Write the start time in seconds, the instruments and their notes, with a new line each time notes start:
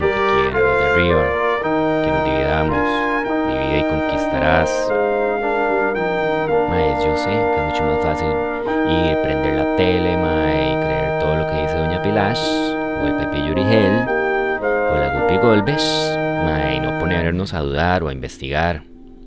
0.00 tuba G3, trombone G4, horn A#4, trumpet D5
0.52 tuba A3, trombone F4, horn C5, trumpet F5
1.09 tuba A#3, trumpet D5
1.32 horn A#4
1.61 tuba D#3, trombone D#4, trumpet G5
2.17 tuba D#4
2.68 tuba D4, trombone F4, trumpet G#5
3.24 tuba D#4, trombone D#4, trumpet G5
4.06 tuba D4
4.31 tuba C4, horn C5
4.58 tuba A#3
4.87 tuba G#3, trumpet F5
5.41 trombone D4, horn A#4
5.68 tuba G3
5.94 tuba F3, trombone D#4, trumpet G5
6.19 tuba D#3
6.47 tuba A#3, trombone D4, trumpet F5
8.66 tuba D#4, trombone D#4, trumpet G5
10.25 tuba D#3
12.42 tuba D#4
12.98 tuba D4
13.53 tuba C4, horn C5, trumpet G#5
14.06 tuba A#3, horn G4, trumpet G5
14.59 tuba G#3, horn C5, trumpet F5
15.13 tuba A#3, trombone D4, horn A#4
15.65 tuba D#3, trombone D#4, trumpet G5